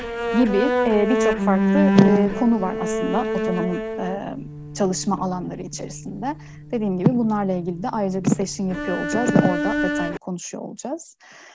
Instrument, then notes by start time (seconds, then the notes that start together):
cello
0.00 A#3
0.46 B3
0.91 A3
1.36 G3
2.32 A3
4.15 D3
8.74 D4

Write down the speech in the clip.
gibi e, birçok farklı e, konu var aslında otonomun e, çalışma alanları içerisinde. Dediğim gibi bunlarla ilgili de ayrıca bir session yapıyor olacağız ve orada detaylı konuşuyor olacağız.